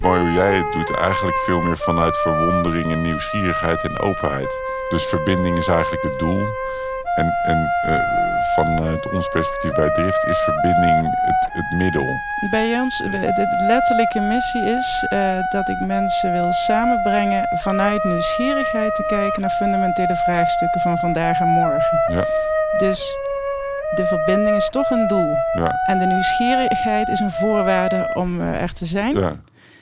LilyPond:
\new Staff \with { instrumentName = "flute" } { \time 4/4 \tempo 4 = 68 gis'4 c''4 d''4 dis''4~ | dis''4 c''2. | f''2 cis''4 dis''4 | f''8 fis''8 gis''2 f''4 |
fis''2 f''2 | dis''2 f''2 | fis''8 e''8 dis''4 cis''4 dis''4 | e''4 fis''2 e''4 | }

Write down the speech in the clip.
mooi hoe jij het doet. Eigenlijk veel meer vanuit verwondering en nieuwsgierigheid en openheid. Dus verbinding is eigenlijk het doel. En, en eh, vanuit ons perspectief bij Drift is verbinding het, het middel. Bij ons, de letterlijke missie is eh, dat ik mensen wil samenbrengen vanuit nieuwsgierigheid te kijken naar fundamentele vraagstukken van vandaag en morgen. Ja, Dus de verbinding is toch een doel. ja, En de nieuwsgierigheid is een voorwaarde om eh, er te zijn. ja.